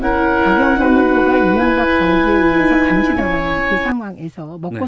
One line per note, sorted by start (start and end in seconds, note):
0.00 0.75 C#4
0.00 0.80 E4
0.00 0.79 A#4
0.00 1.58 F#5
0.75 1.54 D#4
0.75 3.16 B4
0.81 1.58 F#4
1.58 2.54 E4
1.58 3.92 E4
1.58 3.92 G#5
2.54 3.13 D#4
3.15 3.92 C#4
3.15 3.92 C#5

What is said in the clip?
박영선 후보가 이명박 정부에 의해서 감시당하는 그 상황에서 먹고 네.